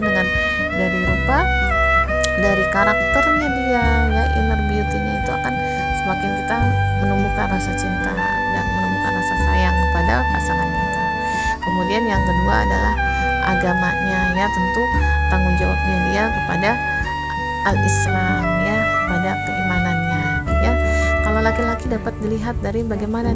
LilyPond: \new Staff \with { instrumentName = "trumpet" } { \time 4/4 \tempo 4 = 88 dis''4 e''4 fis''8 e''8 dis''4 | e''4 fis''4 g''2~ | g''1 | a''1~ |
a''4 ais''2 g''4 | gis''4 ais''4 gis''2~ | gis''4 ais''4 gis''8 fis''8 e''4 | fis''2 e''2 | }